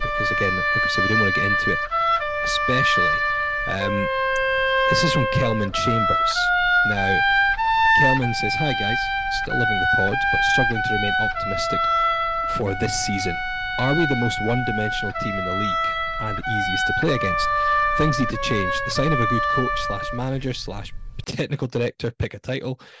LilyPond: \new Staff \with { instrumentName = "oboe" } { \time 4/4 \tempo 4 = 95 d''2. e''8 d''8~ | d''2 c''2~ | c''4 e''4 f''4 g''4 | a''4 g''2 fis''4 |
g''4 fis''4 e''2 | fis''1 | e''2 fis''4 d''4~ | d''4 cis''4 d''2 | }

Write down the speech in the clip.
because again, like we said, we didn't want to get into it, especially. Um, this is from Kelman Chambers. Now, Kelman says, Hi guys, still living the pod, but struggling to remain optimistic for this season. Are we the most one dimensional team in the league and the easiest to play against? Things need to change. The sign of a good coach slash manager slash technical director, pick a title,